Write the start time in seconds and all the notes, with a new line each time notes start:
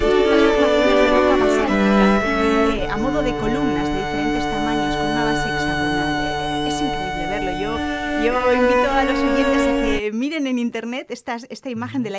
0.00 D4 F#4 A4 D5
0.25 C#4 E4
0.54 B3 D4
0.83 G4
1.11 F#4
1.40 A3
1.67 G3 B4 E5
2.21 A3 C#4 A4
2.77 D3 D4 F#5
7.76 D4
8.32 B3 B4
8.88 A#3 C#4 C#5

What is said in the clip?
Pues tiene unas formaciones de roca basáltica eh, a modo de columnas de diferentes tamaños con una base hexagonal. Eh, eh, es increíble verlo. Yo, yo invito a los oyentes a que miren en internet esta, esta imagen de la